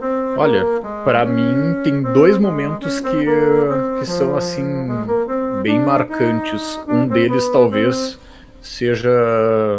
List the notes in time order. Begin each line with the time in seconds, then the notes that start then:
0.00 C4
0.40 A#3
0.82 G#3
1.21 C#4
2.02 C4
2.41 G#3
2.80 C#4
3.03 C4
3.25 A#3
3.68 C4
4.06 F3
4.87 G#3
5.06 A#3
5.26 C4
5.66 D4
6.09 D#4
6.86 D4
7.10 C4
7.27 B3
7.70 C4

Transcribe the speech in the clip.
Olha, para mim tem dois momentos que, que são assim bem marcantes. Um deles talvez seja